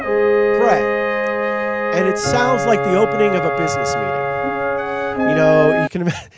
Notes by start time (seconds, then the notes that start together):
0.00 G#3 G#4 C5 D#5
2.22 C#3 C#5 F5
4.43 C#4
4.78 F#5
5.15 C4 D#5 G#5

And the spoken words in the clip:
pray and it sounds like the opening of a business meeting? You know, you can